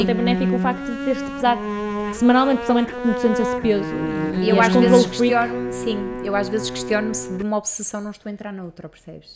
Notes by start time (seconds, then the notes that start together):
0.00 F#3
0.72 C#4
1.44 G#3
2.15 A#3
2.91 B3
3.61 D#3
4.35 F#3
5.05 B2